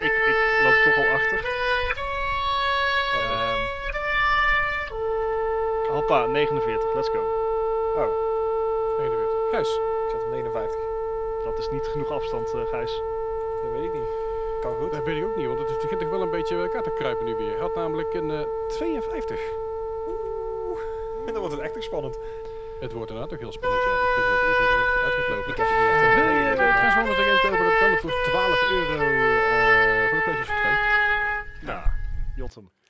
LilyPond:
\new Staff \with { instrumentName = "oboe" } { \time 4/4 \tempo 4 = 61 a'4. b'8 cis''2 | d''4 a'2.~ | a'1~ | a'1~ |
a'1~ | a'1 | b'2 a'4 g'8 c''8 | a'8 b'4 a'4. gis'4 | }